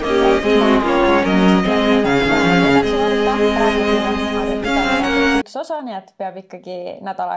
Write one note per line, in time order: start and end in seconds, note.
0.00 0.40 A#3
0.00 0.42 C#4
0.00 0.82 D#5
0.07 0.43 G4
0.42 0.80 G#3
0.42 0.83 C4
0.42 0.62 G#4
0.62 0.82 F#4
0.80 1.00 A#3
0.80 1.62 C#4
0.80 1.23 F4
0.86 1.25 C#5
1.05 1.24 G#3
1.23 1.64 F#3
1.23 1.63 A#4
1.23 2.04 D#5
1.63 2.04 G#3
1.63 2.03 C4
1.63 5.01 G#4
2.04 2.24 C#3
2.04 2.84 C#4
2.04 2.82 F5
2.25 2.43 D#3
2.43 2.63 F3
2.63 2.82 C#3
2.82 4.62 G#3
2.82 4.64 C4
2.82 4.62 D#5
4.63 5.42 C#4
4.63 4.83 C#4
4.63 5.03 F5
4.83 5.03 C4
5.01 5.42 A#3
5.01 5.41 A#4
5.01 5.42 F#5